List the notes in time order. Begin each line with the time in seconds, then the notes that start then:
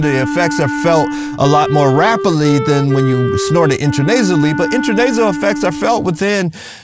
0.00 D4
1.41 G4
2.40 A4
2.87 G4
3.79 D4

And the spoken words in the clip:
The effects are felt a lot more rapidly than when you snort it intranasally. But intranasal effects are felt within